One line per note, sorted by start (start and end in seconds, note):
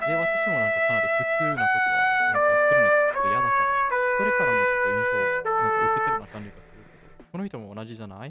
0.00 1.56 E5
1.57 2.34 F#5
2.34 3.12 D5
3.14 3.90 C#5
3.90 5.44 B4
5.44 6.22 A4